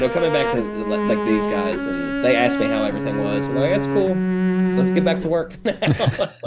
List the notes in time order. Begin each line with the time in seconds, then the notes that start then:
0.00 A#3
0.57 G#3
1.74 C#4
2.90 C#3
4.05 F#3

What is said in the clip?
know, coming back to like these guys and they asked me how everything was, and like, that's cool. Let's get back to work.